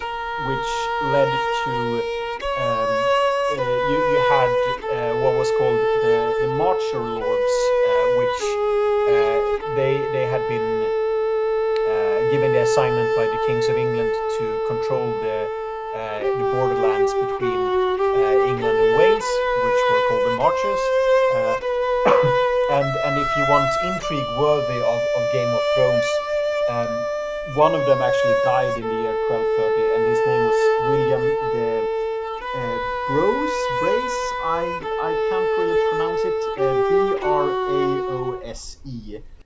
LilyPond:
\new Staff \with { instrumentName = "violin" } { \time 4/4 \tempo 4 = 50 ais'2 cis''4 b'4 | a'2 b'4 gis'4 | a'1~ | a'4. g'4 fis'8 g'8 a'8 |
b'4 c''4 b'4 e''4 | d''2. cis''4 | a'2. b'4~ | b'4 a'4. g'8 fis'4 | }